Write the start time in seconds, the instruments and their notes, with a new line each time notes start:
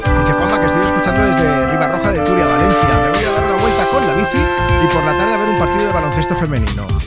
0.00 bassoon B3, clarinet D4, oboe G4, flute D5
1.05 bassoon C4, clarinet C4, flute E5
1.61 clarinet B3
1.90 clarinet E4
2.15 bassoon D4, clarinet A4, oboe D5, flute F5
3.21 bassoon E4, clarinet G4, oboe C5, flute G5
4.29 bassoon F4, clarinet F4, flute A5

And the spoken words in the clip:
Dice Juanma que estoy escuchando desde Ribarroja de Turia, Valencia. Me voy a dar una vuelta con la bici y por la tarde a ver un partido de baloncesto femenino.